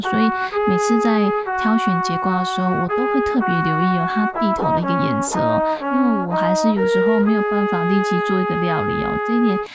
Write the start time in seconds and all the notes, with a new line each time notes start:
0.04 F#4
0.52 G#4
1.45 F#4
2.89 G#4
3.40 F#4
4.34 E4
4.61 D#4
4.82 C#4
5.34 D#4
5.80 C#4
6.31 D#4
6.76 A#4
7.25 G#4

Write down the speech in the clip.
所以每次在挑选节瓜的时候，我都会特别留意哦它地头的一个颜色哦，因为我还是有时候没有办法立即做一个料理哦，这一点